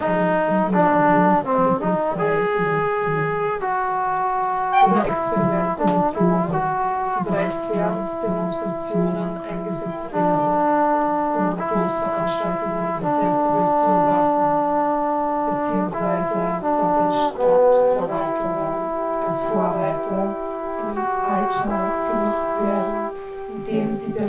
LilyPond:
\new Staff \with { instrumentName = "trombone" } { \time 4/4 \tempo 4 = 83 dis'4 d'4 c'8 dis'8 gis'4~ | gis'4 fis'2 e'4 | d'8 e'8 fis'4 e'2~ | e'2 d'2 |
e'2 d'2~ | d'2 e'4 d'4 | b4 e'2.~ | e'4 fis'4 e'2 | }